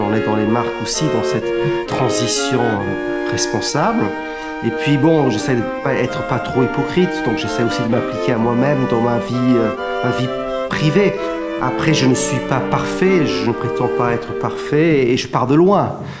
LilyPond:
<<
  \new Staff \with { instrumentName = "clarinet" } { \time 4/4 \tempo 4 = 129 cis''2 dis''4 cis''4 | dis''4 f''8 fis''8 gis''2 | g''1~ | g''4 f''2 g''4 |
f''4 dis''4 d''2 | e''4 f''4 e''4 d''4 | e''8 d''8 c''4 d''4 ais'4 | a'4 g'2. | }
  \new Staff \with { instrumentName = "violin" } { \time 4/4 gis'4 ais'4 c''4 ais'4 | gis'2 ais'2~ | ais'1 | c''2 ais'2 |
c''8 d''8 g'8 a'8 b'2 | c''4 d''4. c''8 b'4~ | b'4 a'2~ a'8 g'8~ | g'8 fis'8 g'2. | }
  \new Staff \with { instrumentName = "viola" } { \time 4/4 f'2 fis'4 f'4 | dis'4 cis'8 dis'8 f'2 | dis'1~ | dis'2 d'4 dis'4~ |
dis'8 d'8 dis'8 f'8 g'2~ | g'1 | e'2 d'2 | c'4 ais2. | }
  \new Staff \with { instrumentName = "bassoon" } { \time 4/4 cis'4 ais4 a4 ais4 | c'4 cis'4 d'2 | dis'2 dis4 dis'8 d'8 | c'8 ais8 gis4 ais4 dis'4 |
a8 b8 c'4 g2 | c'4 b4 c'4 g4 | gis4 a8 g8 fis4 g4 | d4 dis2. | }
>>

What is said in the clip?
On est dans les marques aussi dans cette transition euh, responsable. Et puis bon, j'essaie de pas être pas trop hypocrite, donc j'essaie aussi de m'appliquer à moi-même dans ma vie, euh, ma vie privée. Après, je ne suis pas parfait, je ne prétends pas être parfait et je pars de loin.